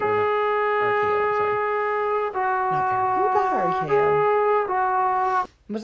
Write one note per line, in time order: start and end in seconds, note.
0.00 2.32 G#4
2.33 3.88 F#4
3.88 4.66 G#4
4.67 5.45 F#4